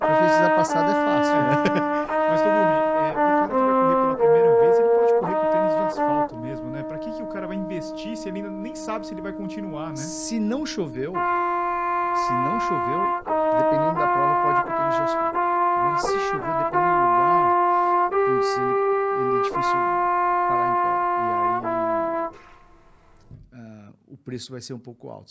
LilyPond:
\new Staff \with { instrumentName = "trombone" } { \time 4/4 \tempo 4 = 86 dis'4 d'2 dis'4~ | dis'8 d'8 c'4 ais4. dis'8~ | dis'8 d'8 dis'2.~ | dis'1 |
f'2. dis'4 | f'4 e'4 f'4 g'8 e'8 | f'2 g'2 | f'2. e'4 | }